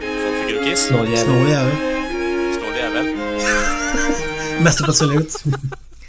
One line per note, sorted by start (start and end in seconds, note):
0.00 0.53 C4
0.00 0.52 D#4
0.00 1.03 G#4
0.00 0.52 G#5
0.53 1.05 C#4
0.53 0.76 C#4
0.53 1.05 F5
0.76 1.02 D#4
1.03 1.57 A#3
1.03 1.57 F4
1.03 1.55 C#5
1.03 1.57 A#5
1.56 2.09 C4
1.56 2.08 D#4
1.56 2.08 C5
1.56 2.62 G#5
2.08 2.61 C#4
2.08 2.61 F4
2.08 3.15 A#4
2.61 3.64 D#4
2.61 3.13 D#4
2.61 3.15 G5
3.15 3.66 G#3
3.15 3.66 C5
3.15 4.19 F5
3.64 4.18 A#3
3.64 4.17 D4
3.64 4.69 A#4
4.18 4.69 D#3
4.18 4.69 D#4
4.18 4.69 G5